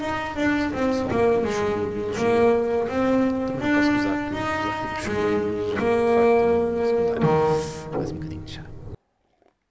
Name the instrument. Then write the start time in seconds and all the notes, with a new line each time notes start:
double bass
0.00 D#4
0.36 D4
0.73 C4
1.10 A#3
1.44 G#3
2.17 A#3
2.88 C4
3.60 D4
4.32 D#4
5.05 G#3
5.78 A#3
7.22 D#3